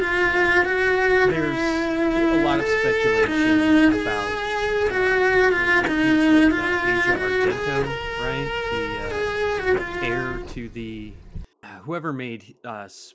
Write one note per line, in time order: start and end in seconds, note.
0.00 0.65 F4
0.65 1.30 F#4
1.31 2.59 E4
2.59 3.25 A4
3.26 3.91 D#4
3.91 4.89 G#4
4.90 5.52 F#4
5.52 5.84 F4
5.87 6.51 D#4
6.51 7.16 F4
7.16 7.49 F#4
7.50 7.83 G#4
7.84 9.11 A#4
9.11 9.59 G#4
9.59 9.75 F#4
9.77 10.42 F4